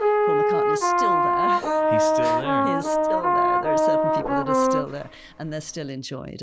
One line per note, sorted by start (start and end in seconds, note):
0.00 0.80 G#4
0.80 1.61 F4
1.64 2.43 D#4
2.43 2.83 C#4
2.83 3.22 D#4
3.22 3.63 F4
3.63 4.24 D#4
4.27 4.45 C#4
4.45 4.85 C4